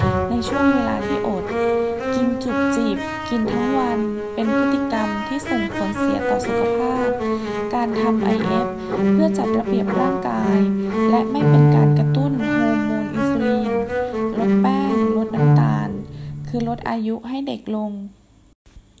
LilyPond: \new Staff \with { instrumentName = "double bass" } { \time 4/4 \tempo 4 = 121 fis4 cis'4 gis4 ais4 | c'4 cis'4 dis'4 gis4~ | gis4 cis'4 dis'4 e'8 dis'8 | cis'8 b8 ais4 b8 a8 gis4 |
a8 g16 a16 fis4 g4 a8 g8 | fis4 g4 a4 d4~ | d4 d'4. cis'8 b8 ais8 | b8 a8 g4 a4 d4 | }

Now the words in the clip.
ในช่วงเวลาที่อดกินจุบจีบกินทั้งวันเป็นพฤติกรรมที่ส่งผลเสียต่อสุขภาพ การทำ IF เพื่อจัดระเบียบร่างกายและไม่เป็นการกระตุ้นฮอร์โมนอินซูลินลดแป้ง ลดน้ำตาลคือลดอายุให้เด็กลง